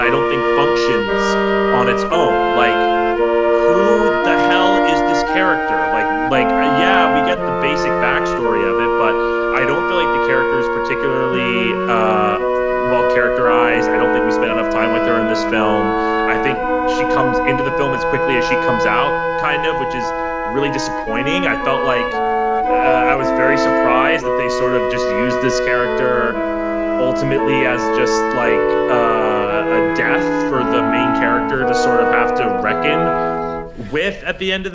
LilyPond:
<<
  \new Staff \with { instrumentName = "flute" } { \time 4/4 \tempo 4 = 57 d''4 dis''4 f''4 d''8. dis''16 | f''4 g''4 f''4 dis''4 | d''4.~ d''16 cis''2 dis''16~ | dis''8. b'4 e''4 fis''4~ fis''16~ |
fis''8. gis''2.~ gis''16~ | gis''4 fis''4 e''4 dis''4~ | dis''4 e''4 cis''4 b'4~ | b'4 a'4 b'4 gis'4 | }
  \new Staff \with { instrumentName = "oboe" } { \time 4/4 ais'2 c''4 ais'4~ | ais'2 c''4 a'4 | ais'2.~ ais'8. b'16~ | b'8. fis'4 b'4 cis''4 b'16~ |
b'1 | cis''4. b'8 a'4 b'4~ | b'2 a'2 | gis'4 e'4 fis'4 e'4 | }
  \new Staff \with { instrumentName = "clarinet" } { \time 4/4 f'4 g'4 f'2~ | f'4 dis'4 c'4 f'4~ | f'2~ f'8. fis'4~ fis'16~ | fis'8. dis'4 e'2 dis'16~ |
dis'8. e'2.~ e'16~ | e'4. dis'8 e'4 fis'4~ | fis'4 e'2 fis'4 | e'8 d'8 cis'4 b2 | }
  \new Staff \with { instrumentName = "bassoon" } { \time 4/4 ais4 g4 a4 ais4 | d'4 dis'4 a4 f4 | ais2~ ais8. fis4 b16~ | b4 a8. gis4 a4 b16~ |
b8. e2~ e16 e'8 dis'8 | cis'8 b8 a8 b8 c'4 b4~ | b8 a8 gis4 a4 d4 | e4 a,4 dis4 e4 | }
>>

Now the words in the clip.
I don't think functions on its own. Like who the hell is this character? Like, like, uh, yeah, we get the basic backstory of it, but I don't feel like the character is particularly uh, well characterized. I don't think we spent enough time with her in this film. I think she comes into the film as quickly as she comes out, kind of, which is really disappointing. I felt like uh, I was very surprised that they sort of just used this character ultimately as just like uh, a death for the main character to sort of have to reckon with at the end of